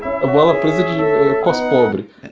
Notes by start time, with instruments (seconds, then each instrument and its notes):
0.00 tuba C#4, trombone E4, horn C#5, trumpet E5
0.26 trombone F#4
0.47 trombone G#4
0.97 tuba A3, trombone A4
1.46 tuba B3, trombone D#4, horn B4, trumpet F#5
1.69 horn A4